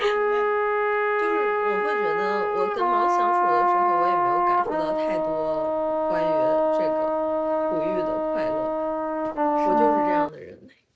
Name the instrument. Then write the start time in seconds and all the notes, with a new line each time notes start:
trombone
0.00 G#4
2.78 F4
4.68 D#4
9.35 D4